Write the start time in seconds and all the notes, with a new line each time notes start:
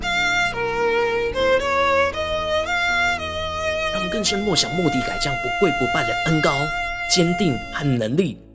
0.02 F5
0.52 A#4
1.33 C5
1.59 C#5
2.13 D#5
2.65 F5
3.18 D#5
4.26 F5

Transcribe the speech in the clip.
更深默想，目的改这样不跪不拜的恩高、坚定和能力，